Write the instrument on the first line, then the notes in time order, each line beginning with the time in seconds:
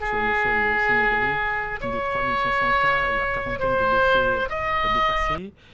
oboe
0.00 G#4
1.81 C#5
3.59 C5
4.49 D#5